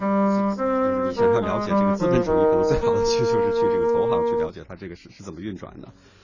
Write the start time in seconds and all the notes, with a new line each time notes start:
0.00 G3
0.57 C4
1.16 A#3
1.40 G#3
1.68 G3
1.99 F3
2.25 D#3
2.80 A#3